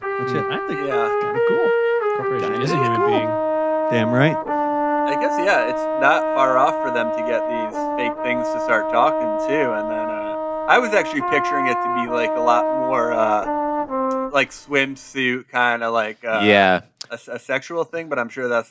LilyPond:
\new Staff \with { instrumentName = "trombone" } { \time 4/4 \tempo 4 = 134 g'2 gis'4 ais'4~ | ais'8 gis'8 g'4 f'4 dis'4~ | dis'2 d'2~ | d'16 dis'2.~ dis'8.~ |
dis'4~ dis'16 d'4 dis'4.~ dis'16~ | dis'1~ | dis'4 f'2 dis'4~ | dis'2 d'4 c'4 | }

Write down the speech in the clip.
which I think Yeah. is kind of cool. Corporation Kinda is a is human cool. being. Damn right. I guess yeah, it's not far off for them to get these fake things to start talking too, and then uh, I was actually picturing it to be like a lot more uh, like swimsuit kind of like uh, yeah, a, a sexual thing, but I'm sure that's